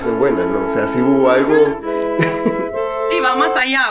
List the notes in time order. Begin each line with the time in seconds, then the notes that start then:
0.00 A3 C#4 E4 A4
1.79 G#3 E4 B4 E5
2.71 A3 A4 C5
3.21 F#5